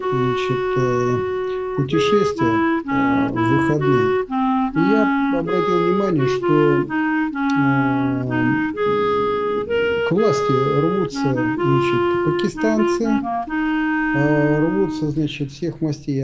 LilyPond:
\new Staff \with { instrumentName = "clarinet" } { \time 4/4 \tempo 4 = 127 fis'1 | gis'4 e'4 cis'4 e'4 | fis'4 c'4 cis'4. gis'8~ | gis'4 fis'8 f'4 dis'4 cis'8~ |
cis'4. dis'4 gis'4.~ | gis'8 ais'4 gis'2 cis'8 | dis'8 f'2 dis'8 f'8 cis'8 | ais8 dis'2.~ dis'8 | }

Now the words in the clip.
значит, путешествия в выходные, и я обратил внимание, что э, к власти рвутся значит, пакистанцы, э, рвутся значит, всех мастей